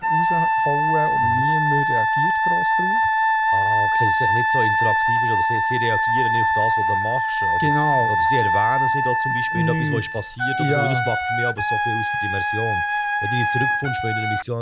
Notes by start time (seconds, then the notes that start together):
0.00 A5
10.38 F#5
11.56 G#5
13.84 F#5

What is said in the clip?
raushauen und Mhm. niemand reagiert gross drauf. Ah, okay, dass es nicht so interaktiv ist oder sie, sie reagieren nicht auf das, was du machst. Oder, Genau. oder sie erwähnen es nicht auch zum Beispiel, etwas, was ist passiert oder Ja. so. Das macht für mich aber so viel aus für die Immersion. Wenn du jetzt zurückkommst von einer Mission